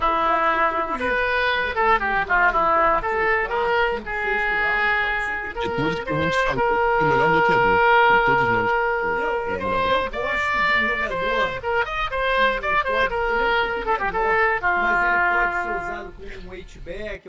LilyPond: \new Staff \with { instrumentName = "oboe" } { \time 4/4 \tempo 4 = 119 e'2 b'4. a'8 | g'8 f'8 e'4 a'4 ais'4 | gis'2. ais'4 | c''4 ais'2.~ |
ais'2. c''4 | d''2 c''4 ais'8 dis''8 | c''4 d''8 c''8 ais'4. a'16 g'16 | a'4 f'2. | }